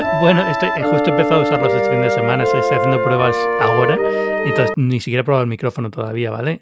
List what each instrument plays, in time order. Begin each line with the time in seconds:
0.00 tuba C#4, trombone E4, horn E5, trumpet A5
0.79 tuba D4, trombone A4, horn D5, trumpet F5
1.59 tuba G3, trombone A#4
2.37 tuba A3, trombone F4, horn C5
3.18 tuba A#3, horn A#4, trumpet D5
3.58 tuba A3
3.94 tuba G3, trombone D#4, trumpet D#5
4.36 horn A4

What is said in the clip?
bueno, estoy, he justo empezado a usarlos este fin de semana, estoy haciendo pruebas ahora, y entonces ni siquiera he probado el micrófono todavía, ¿vale?